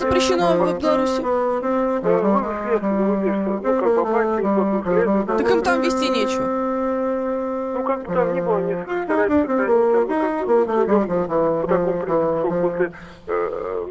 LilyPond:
\new Staff \with { instrumentName = "bassoon" } { \time 4/4 \tempo 4 = 149 c'4 f4 c'4 b4 | c'4 f8 g8 gis4 g4~ | g4 c'8 ais8 a4 g4 | f8 g8 a8 ais8 c'2~ |
c'1 | f2 f'8 dis'8 d'8 c'8 | ais4 dis'4 ais8 a8 g8 f8 | e4 f4 e4 f4 | }